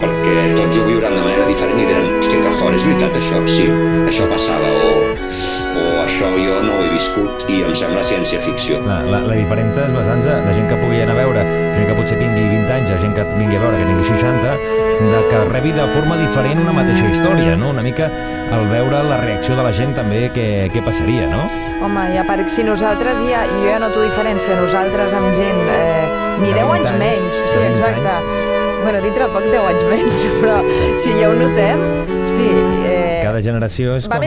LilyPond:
<<
  \new Staff \with { instrumentName = "violin" } { \time 4/4 \tempo 4 = 58 b'8 cis''8 b'2. | cis''4 fis''4 e''4 dis''4~ | dis''4 e''2.~ | e''2. fis''4 |
gis''4 fis''2. | gis''2. fis''8 e''8 | d''4 e''8 d''8 cis''4 d''4 | cis''4 b'2 a'4 | }
  \new Staff \with { instrumentName = "violin" } { \time 4/4 gis'4 fis'4 e'8 fis'8 gis'4 | a'4 fis'2.~ | fis'4 gis'2.~ | gis'4 b'4 cis''4 b'4~ |
b'1~ | b'2 cis''2 | b'2 a'4 b'4 | a'2 gis'4 fis'4 | }
  \new Staff \with { instrumentName = "viola" } { \time 4/4 e'4 d'8 cis'8 b4 e'4~ | e'4 cis'2 b4~ | b1~ | b4 e'4 a'4 dis'4 |
e'4 dis'2. | e'2. fis'4~ | fis'4 e'2.~ | e'4 fis'4 e'8 d'8 cis'4 | }
  \new Staff \with { instrumentName = "cello" } { \time 4/4 e4 b8 a8 gis8 fis8 e4 | a4 ais2 b4 | b,4 e2.~ | e4 gis4 a8 b8 a8 gis8 |
fis8 e8 b2. | e'4 dis'4 cis'8 b8 ais4 | b8 a8 gis4 a4 gis4 | a4 d4 e4 fis4 | }
>>